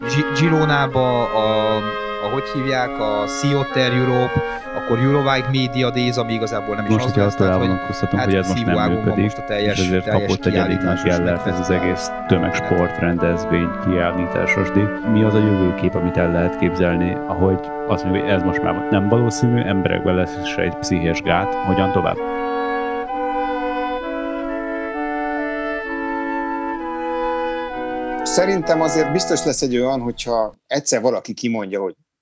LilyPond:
<<
  \new Staff \with { instrumentName = "flute" } { \time 4/4 \tempo 4 = 65 cis''4 dis''2 f''4 | g''4 gis''4 f''2~ | f''2.~ f''16 e''8.~ | e''2~ e''16 cis''4 d''8.~ |
d''16 e''2 fis''4.~ fis''16~ | fis''2. g''4 | fis''4 g''8 fis''8 e''4 fis''8 e''8 | a''4 gis''4 fis''4 e''4 | }
  \new Staff \with { instrumentName = "oboe" } { \time 4/4 gis'8 g'8 c''2 cis''4~ | cis''4 dis''4 cis''2~ | cis''2.~ cis''16 gis'8.~ | gis'16 b'4 gis'4 e'4 a'8.~ |
a'16 b'4 a'2~ a'8.~ | a'2. b'4 | cis''4 b'4. a'4.~ | a'4 b'4. a'8 gis'4 | }
  \new Staff \with { instrumentName = "clarinet" } { \time 4/4 cis'4 gis'2. | ais'4 gis'2.~ | gis'2.~ gis'16 cis'8.~ | cis'16 b2 a4. d'16~ |
d'4~ d'16 cis'4 d'4.~ d'16~ | d'1 | cis'4 d'4 e'4 d'4 | e'2 dis'4 b4 | }
  \new Staff \with { instrumentName = "bassoon" } { \time 4/4 ais4 gis2 cis'4 | c'8 ais8 c'4 cis'2~ | cis'1~ | cis'16 gis4 e4 a8 g8 fis8.~ |
fis16 g4 a4 d4.~ d16~ | d2 d'4 b4 | ais4 b4 cis'4 d'4 | cis'4 b4 b,4 e4 | }
>>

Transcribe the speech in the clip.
Gironába a a hogy hívják, a Sea Otter Europe, akkor Eurobike Media Days, ami igazából nem is most, az lesz. Hogyha vonatkoztatunk, hát hogy ez most nem működik, most a teljes, és ezért teljes kapott egy elég nagy gellert ez az egész tömegsport, rendezvény, kiállításos díj. Mi az a jövőkép, amit el lehet képzelni, ahogy azt mondjuk, hogy ez most már nem valószínű, emberekben lesz is egy pszichés gát, hogyan tovább? Szerintem azért biztos lesz egy olyan, hogyha egyszer valaki kimondja, hogy